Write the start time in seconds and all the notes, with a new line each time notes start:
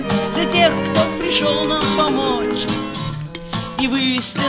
0.00 G3 A#3 A#4 D#5
0.60 D#4 C#5
1.17 G#3 B4
1.47 G#4
1.78 D#3 C#4 G4 A#4
2.08 B3 G#4
2.37 G#2 D#4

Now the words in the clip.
для тех, кто пришел нам помочь и вывести